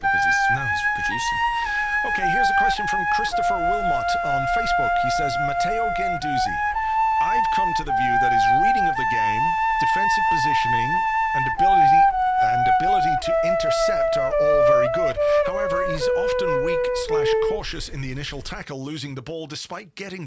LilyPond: \new Staff \with { instrumentName = "flute" } { \time 4/4 \tempo 4 = 109 g''4 gis''4 ais''4 gis''4 | g''4 gis''4 f''2~ | f''2.~ f''16 fis''8 gis''16~ | gis''16 a''2 g''4.~ g''16~ |
g''16 a''2.~ a''8.~ | a''4 g''4 fis''2 | e''2 d''4 e''8 d''8 | cis''4 b'2 a'4 | }